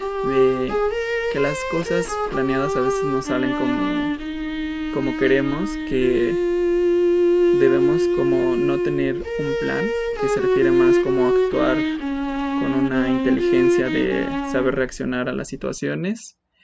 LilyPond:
\new Staff \with { instrumentName = "viola" } { \time 4/4 \tempo 4 = 130 g'4. gis'8 ais'4 c''4 | ais'8 gis'8 g'2 d'4~ | d'4 dis'2.~ | dis'4 f'2.~ |
f'1 | ais'2 gis'8 fis'8 f'4 | fis'4 dis'4 cis'2 | c'4 f'4 dis'8 cis'4. | }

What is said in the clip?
de que las cosas planeadas a veces no salen como, como queremos, que debemos como no tener un plan, que se refiere más como actuar con una inteligencia de saber reaccionar a las situaciones.